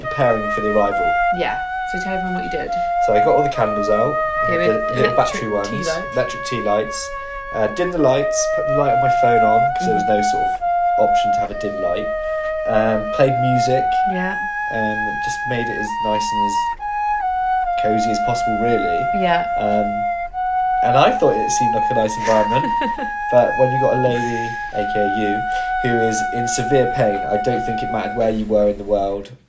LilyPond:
\new Staff \with { instrumentName = "flute" } { \time 4/4 \tempo 4 = 68 dis''4 f''8 fis''4. f''4 | dis''2 cis''2~ | cis''4 dis''4 f''4 fis''4 | f''4 dis''2 f''8 fis''8 |
gis''2 ais''4 gis''8 fis''8 | f''2. fis''4 | gis''4 ais''4 gis''2 | fis''1 | }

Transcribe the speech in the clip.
preparing for the arrival. Yeah. So tell everyone what you did. So I got all the candles out. We Yeah, had the battery ones, lights. electric tea lights. Uh, dim the lights. Put the light on my phone on because there was Mm-hmm. no sort of option to have a dim light. Um, played music. Yeah. Um, just made it as nice and as cozy as possible, really. Yeah. Um, and I thought it seemed like a nice environment, but when you got a lady, aka you, who is in severe pain, I don't think it mattered where you were in the world.